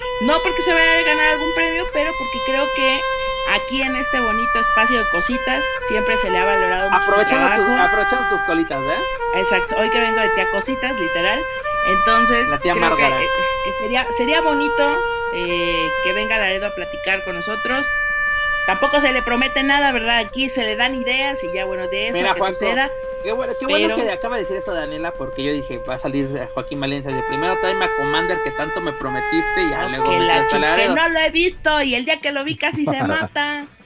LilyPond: \new Staff \with { instrumentName = "oboe" } { \time 4/4 \tempo 4 = 62 b'2 c''2 | d''4. c''8 b'8 a'8 g'4~ | g'4 c''8 ais'8 a'4 c''4 | d''4 c''4. ais'4. |
c''4 d''2.~ | d''4 c''2.~ | c''1 | a'2 gis'4 a'4 | }